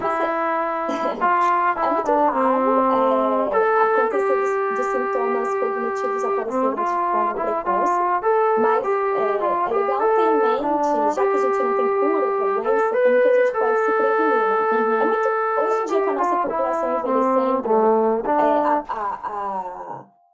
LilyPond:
\new Staff \with { instrumentName = "trombone" } { \time 4/4 \tempo 4 = 102 e'2 f'4 e'8 d'8 | c'2 a'4 g'4~ | g'2. c'8 f'8~ | f'8 e'8 f'4 a'4 g'4 |
f'8 g'8 a'4 d'4 g'4~ | g'4. a'8 b'4 a'4~ | a'2. g'8 f'8 | e'4 c'4 a4 d'4 | }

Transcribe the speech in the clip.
você... É muito raro é, acontecer dos, dos, sintomas cognitivos aparecerem de forma precoce, Mas é, é, legal ter em mente, já que a gente não tem cura para a doença, como que a gente pode se prevenir, né? Uhum. É muito hoje em dia com a nossa população envelhecendo, é, a, a, a,